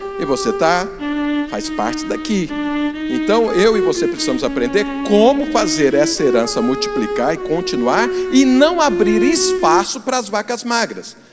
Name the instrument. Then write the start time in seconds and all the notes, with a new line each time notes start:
viola
0.00 G4
0.99 D4
1.48 D#4
2.49 D4
2.94 D#4
3.46 G#4
3.70 F#4
3.95 F4
4.16 D#4
4.44 C#4
5.40 D#4
5.90 E4
6.18 F#4
6.41 G#4
7.35 F#4
8.87 F4
9.35 F#4
9.59 F4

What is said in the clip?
E você está, faz parte daqui. Então, eu e você precisamos aprender como fazer essa herança multiplicar e continuar e não abrir espaço para as vacas magras.